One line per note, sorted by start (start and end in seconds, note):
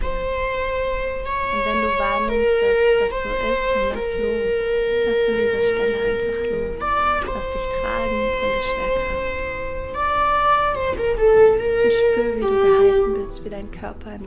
0.02 1.25 C5
1.25 2.28 C#5
2.28 3.11 A#4
3.11 3.94 C5
3.94 6.81 A#4
6.81 7.22 D5
7.26 9.94 C5
9.94 10.75 D5
10.75 10.96 C5
10.98 11.17 A#4
11.17 11.59 A4
11.59 12.41 A#4
12.41 13.23 G4